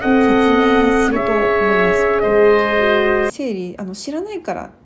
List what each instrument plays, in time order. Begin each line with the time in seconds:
0.00 tuba C4, horn A4, oboe D#5, trumpet F#5
1.11 tuba C#4, horn G#4, oboe C#5, trumpet E5
2.19 tuba G#3, oboe C5, trumpet D#5
2.78 horn F#4